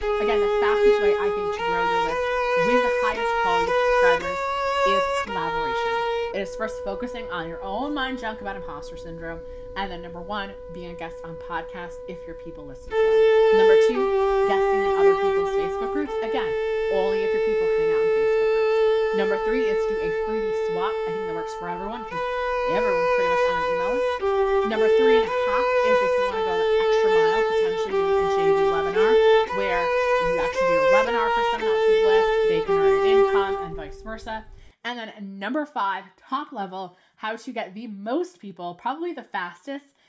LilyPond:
\new Staff \with { instrumentName = "violin" } { \time 4/4 \tempo 4 = 57 gis'4. ais'8 b'4 ais'8 b'8 | cis''4 ais'4 b'2~ | b'1~ | b'16 a'4 g'2 a'8.~ |
a'1~ | a'4 b'2 g'8 a'8 | b'4 a'4. g'4 a'8 | b'4 c''8 ais'8 a'4 g'4 | }